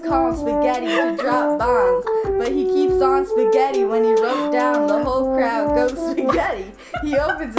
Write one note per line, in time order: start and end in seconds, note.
0.00 0.36 E4
0.36 0.77 D4
0.78 1.19 E4
1.24 1.62 D4
1.62 2.03 B4
2.04 2.24 A4
2.24 2.45 G4
2.46 3.27 F#4
3.27 3.68 A4
3.70 3.89 G4
3.89 4.29 A4
4.29 5.11 D4
5.12 5.51 C4
5.51 5.92 D4
5.96 6.16 E4
6.17 6.37 C4